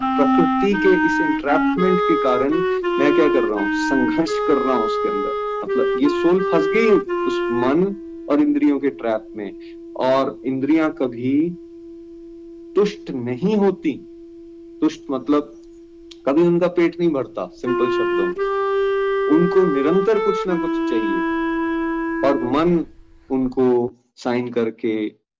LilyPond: \new Staff \with { instrumentName = "clarinet" } { \time 4/4 \tempo 4 = 85 c'4 dis'4 cis'8 gis'4 fis'8 | f'4 dis'4 gis'2 | g'8 f'8 g'4 f'4 e'4~ | e'1~ |
e'1~ | e'1~ | e'4 f'4 g'2~ | g'8 a'8 e'2. | }